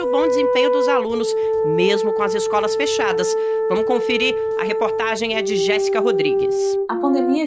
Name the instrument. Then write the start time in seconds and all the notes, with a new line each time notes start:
horn
0.00 B4
1.10 A4
5.32 G4
6.89 F4